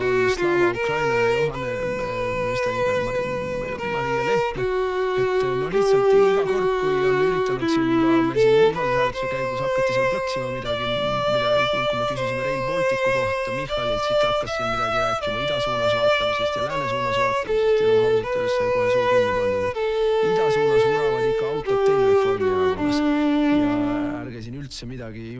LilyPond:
\new Staff \with { instrumentName = "violin" } { \time 4/4 \tempo 4 = 79 fis'8 f'8 ais'4 b'2~ | b'4 ais'4 fis'4. g'8~ | g'8 fis'4. e'4 a'8 b'8 | c''2 d''2 |
c''2 d''4 e''4 | d''2 cis''4 a'4 | b'2 a'2~ | a'8 g'4 fis'8 d'2 | }